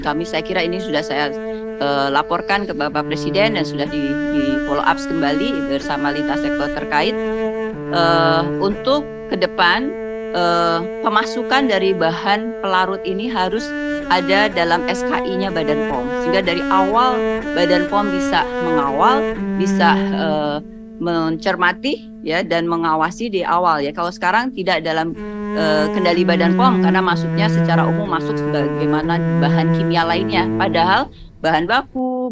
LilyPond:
\new Staff \with { instrumentName = "cello" } { \time 4/4 \tempo 4 = 62 a2. d4 | d'4 cis'4 d'4 a4 | d4 a2.~ | a2 d'8 cis'8 b4 |
a8 b8 cis'8 a8 d'8 cis'8 b8 a8 | g4 a2.~ | a2 gis4 fis4 | e4 d4 e4 a,4 | }